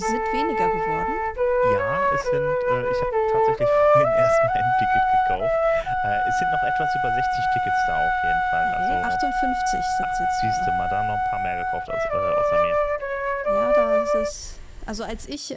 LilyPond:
\new Staff \with { instrumentName = "flute" } { \time 4/4 \tempo 4 = 134 a'2. b'4 | cis''4 b'2 a'4 | d''4 e''4 fis''2 | e''4 fis''2.~ |
fis''1~ | fis''1~ | fis''2~ fis''8 e''8 d''4~ | d''4 cis''4 d''2 | }